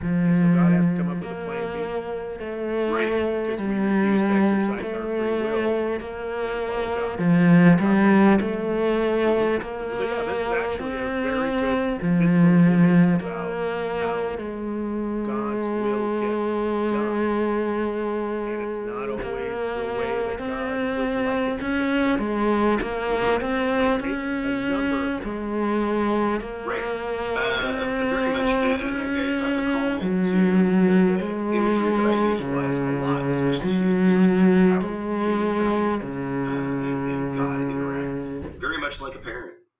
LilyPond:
\new Staff \with { instrumentName = "cello" } { \time 4/4 \tempo 4 = 50 f4 ais4 a4 g4 | a4 ais4 f8 g8 a4 | ais4 c'4 f4 ais4 | gis1 |
ais4 c'4 cis'8 gis8 ais8 c'8 | cis'4 gis4 ais4 c'4 | cis'4 fis4 gis4 cis4 | fis4 gis4 cis2 | }